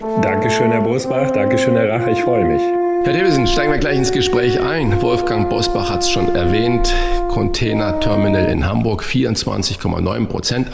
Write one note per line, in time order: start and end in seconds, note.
0.00 0.96 A3
0.96 1.90 C4
1.90 3.79 F4
3.79 4.74 F#4
4.76 7.61 F4
7.61 8.56 D#4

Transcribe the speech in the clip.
Dankeschön, Herr Bosbach. Dankeschön, Herr Rach. Ich freue mich. Herr Davison, steigen wir gleich ins Gespräch ein. Wolfgang Bosbach hat es schon erwähnt. Container-Terminal in Hamburg 24,9 Prozent.